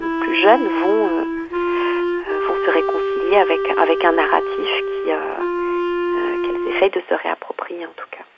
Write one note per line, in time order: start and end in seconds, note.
0.00 1.48 E4
1.50 2.24 F4
2.24 5.37 G4
5.37 6.85 F4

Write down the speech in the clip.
plus jeunes vont euh, euh, vont se réconcilier avec avec un narratif qui qu'elles essayent de se réapproprier en tout cas.